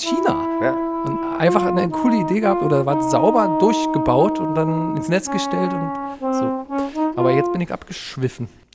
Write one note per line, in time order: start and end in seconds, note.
0.00 1.41 E4
1.41 1.88 F4
1.88 2.35 D#4
2.38 2.85 F4
2.85 5.21 D#4
5.21 6.16 C#4
6.18 6.65 C4
6.66 6.89 C#4
6.92 7.14 D#4
7.14 7.62 F4